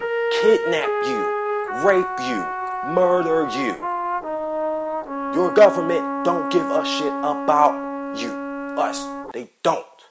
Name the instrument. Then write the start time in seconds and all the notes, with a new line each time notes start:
trombone
0.00 A#4
0.83 G#4
1.67 F#4
3.81 F4
4.23 D#4
5.05 C#4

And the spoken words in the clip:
kidnap you, rape you, murder you. Your government don't give a shit about you. Us, they don't.